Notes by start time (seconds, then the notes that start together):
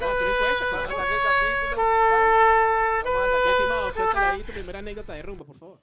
0.00 B4
0.89 C#5
1.76 A4
3.04 B4
3.95 A4
4.14 G4